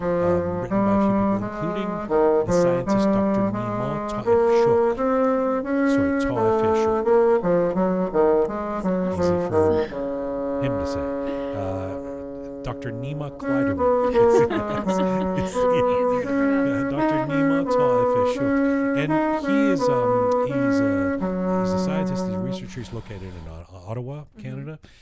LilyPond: \new Staff \with { instrumentName = "bassoon" } { \time 4/4 \tempo 4 = 85 f4 g4 gis4 dis8 f8 | g4 gis4 ais4 c'4 | cis'4 a4 ais8 f8 fis8 dis8 | gis8 fis8 f8 dis8 cis2~ |
cis2. cis'8 b8 | ais8 gis8 fis4 b4 cis'4 | dis'8 cis'8 b4 cis'4 dis'8 cis'8 | b4 cis'4 fis2 | }